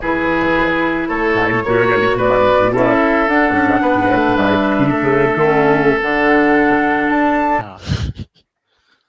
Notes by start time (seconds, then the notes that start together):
0.01 E3 E4 G#4 B4
1.08 A3 A4 C#5
1.63 A#3 F#4 C#5
2.17 B3 B4 D5
2.72 C#4 E4 A4 E5
3.28 D4 F#5
3.52 C#4
3.81 B3 B4
4.10 A3
4.36 G3 E5
4.89 A3 A4
5.43 C#4
6.01 D3 D4 F#5
7.09 D4 A5